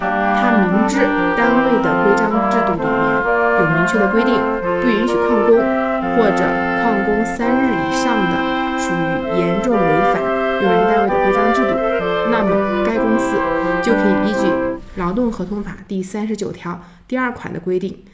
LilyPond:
<<
  \new Staff \with { instrumentName = "flute" } { \time 4/4 \tempo 4 = 130 g'4. a'8 ais'4 c''8 ais'8 | a'4 ais'4 c''4 d''4 | c''2. d''4 | e''4 f''2. |
g''1 | e''4 f''4 e''4 f''4 | g''8 f''8 e''4 d''2 | c''2 b'4 c''4 | }
  \new Staff \with { instrumentName = "oboe" } { \time 4/4 d'2 g'2 | f'4 e'4 f'2~ | f'2 a'4 ais'8 a'8 | g'4 a'2. |
c''1~ | c''4 d''4 c''2 | d''4. c''4. b'4 | g'1 | }
  \new Staff \with { instrumentName = "clarinet" } { \time 4/4 ais4. c'8 d'4 c'4~ | c'4 ais4 c'4 ais4 | a8 ais8 c'4 f'2 | c'1 |
e'1 | a'4 g'2 a'4 | g'4. a'16 ais'16 a'4 g'8 f'8 | e'2 d'4 e'4 | }
  \new Staff \with { instrumentName = "bassoon" } { \time 4/4 g2~ g8 f8 e4 | f4 g4 a4 ais4 | f8 g8 a4 f4 ais4 | c'4 f2. |
c4 c'2.~ | c'4 b4 c'4 a4 | b4 c'4 f4 g4 | c4 e8 f8 g4 c4 | }
>>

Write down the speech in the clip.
他明知单位的规章制度里面有明确的规定，不允许旷工。或者旷工三日以上的，属于严重违反用人单位的规章制度，那么该公司就可以依据劳动合同法第三十九条第二款的规定，